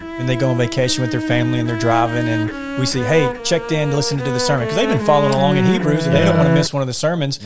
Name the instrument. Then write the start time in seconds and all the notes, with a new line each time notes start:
cello
0.00 E4
0.84 D#4
1.66 E4
2.05 D#4
2.50 C#4
2.94 B3
3.35 A#3
4.19 B3
4.58 A3
4.99 G#3
5.37 F#3
5.82 E3